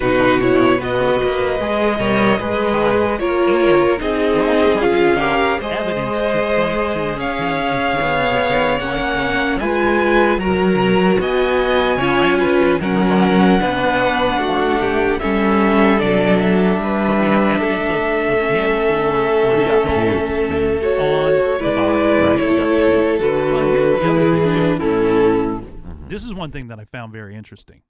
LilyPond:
<<
  \new Staff \with { instrumentName = "violin" } { \time 4/4 \tempo 4 = 75 b'8 cis''8 dis''2. | cis''4 dis''4 f''4 dis''4~ | dis''4 f''2 fis''4 | gis''4 ais''4 gis''2 |
fis''2. e''4 | d''8 e''2.~ e''8~ | e''2 cis''4 d''4 | cis''4 b'2 a'4 | }
  \new Staff \with { instrumentName = "violin" } { \time 4/4 fis'4 b'4. cis''8 b'4 | ais'4 gis'4. ais'8 c''4~ | c''4 cis''2. | b'4 ais'4 dis''4 cis''8 b'8 |
ais'4 b'4 fis'8 g'8 a'4~ | a'4 b'4 a'2~ | a'2. b'4 | a'2 gis'4 e'4 | }
  \new Staff \with { instrumentName = "viola" } { \time 4/4 dis'8 e'8 fis'4 gis'8 ais'8 gis'4 | f'4 dis'4 f'8 g'8 gis'4~ | gis'2. cis'4 | f'4 fis'2 f'4 |
cis'4 d'2 cis'4 | d'2. cis'4~ | cis'2 fis'4 e'4~ | e'4 fis'4 e'8 d'8 cis'4 | }
  \new Staff \with { instrumentName = "cello" } { \time 4/4 b,4 b8 ais8 gis8 g8 gis4 | ais4 c'4 cis'4 gis4~ | gis4 cis'4 b4 ais4 | gis4 fis4 b4 cis'4 |
fis4 b4 a4 g4 | fis4 g4 a2~ | a2. gis4 | a4 d4 e4 a,4 | }
>>